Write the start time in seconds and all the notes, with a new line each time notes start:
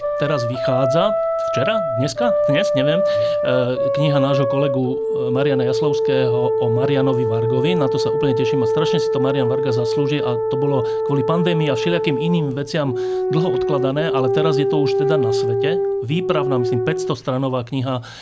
0.00 D5
0.54 E5
2.15 D5
3.73 C#5
4.84 A4
12.85 F#4
13.95 G4
16.10 F#4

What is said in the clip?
teraz vychádza včera, dneska, dnes, neviem, e, kniha nášho kolegu e, Mariana Jaslovského o Marianovi Vargovi. Na to sa úplne teším a strašne si to Marian Varga zaslúži a to bolo kvôli pandémii a všelijakým iným veciam dlho odkladané, ale teraz je to už teda na svete. Výpravná, myslím, 500 stranová kniha